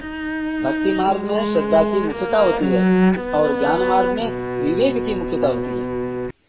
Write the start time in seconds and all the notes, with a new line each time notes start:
0.00 D#4
1.05 G#3
2.11 A#3
2.61 F#3
3.15 B3
4.19 B2